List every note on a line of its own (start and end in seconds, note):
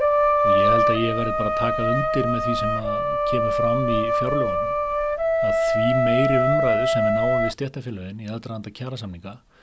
0.00 0.94 D5
0.94 2.81 D#5
2.82 5.16 D5
5.16 7.51 E5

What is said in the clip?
og ég held að ég verði bara að taka undir með því sem að kemur fram í fjárlögunum að því meiri umræðu sem við náum við stjættafélagin í aðdraðanda kjærasamninga